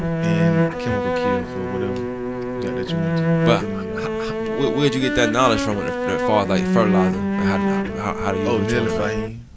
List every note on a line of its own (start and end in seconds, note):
0.00 0.71 E3
0.72 1.43 B3
1.43 2.86 B2
2.87 3.58 E3
3.61 5.00 A3
5.00 5.33 D4
5.33 5.69 C#4
5.73 6.43 B3
6.43 7.13 F#3
7.13 7.85 G3
7.88 9.28 A3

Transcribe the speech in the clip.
and chemical kill for whatever you got that you want to But kill in your yard. h- where, where'd you get that knowledge from? When as far as like fertilizer, like how how, how to use Oh, which Neil one and or not? Fahim,